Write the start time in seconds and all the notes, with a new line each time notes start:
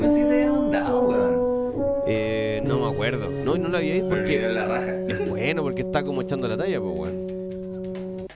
0.00 D4
0.86 B3
1.76 C#4
2.62 C#3
3.50 F#3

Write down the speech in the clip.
pensé que te había mandado, weón. Eh, no me acuerdo. No, no lo había visto Pero el porque. video es la raja. Es bueno, porque está como echando la talla, pues, weón.